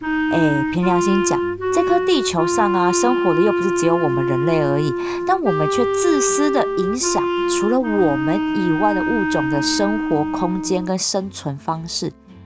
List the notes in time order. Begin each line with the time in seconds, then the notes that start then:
0.01 D#4
0.79 F4
1.57 F#4
2.33 F4
5.43 G4
7.00 F4
7.80 D#4